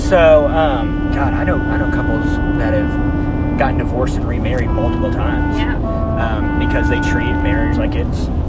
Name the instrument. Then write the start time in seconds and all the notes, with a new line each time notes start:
clarinet
0.00 D4
4.62 E4
5.20 D4
5.79 A3
6.35 D4